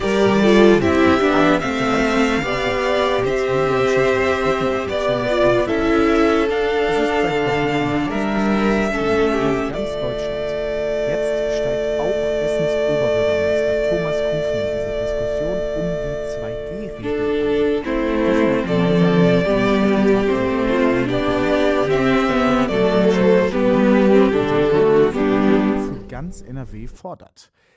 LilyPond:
<<
  \new Staff \with { instrumentName = "violin" } { \time 4/4 \tempo 4 = 74 d''4 e''4 f''2 | e''2 d''4 e''4 | f''2 e''2 | d''1~ |
d''1~ | d''4 a'4 c''4 d''4~ | d''4 c''4 d''4 e''4 | d''8 c''8 b'4 a'4 g'4 | }
  \new Staff \with { instrumentName = "violin" } { \time 4/4 ais'8 a'8 g'4 e''4 d''4 | c''2 d''4 a'4~ | a'2 ais'4 a'8 g'8 | f'1~ |
f'1~ | f'2 e'4 a'4 | g'4. f'8 g'2 | a'4 g'4. fis'8 d'4 | }
  \new Staff \with { instrumentName = "viola" } { \time 4/4 g'8 f'8 e'8 d'8 c'4 g'4~ | g'2~ g'8 f'8 e'4 | d'2. cis'4 | a1~ |
a1~ | a4 d'4 c'2 | b4 c'4 d'4 c'8 b8 | a4 b8. c'16 d'8 a8 b4 | }
  \new Staff \with { instrumentName = "cello" } { \time 4/4 g4 c'8 b8 a4 b4 | c'2 b4 cis'4 | d'4 d4 g4 a4 | d1~ |
d1~ | d2 a4 f4 | g4 a4 b4 c'4 | fis4 g4 d4 g4 | }
>>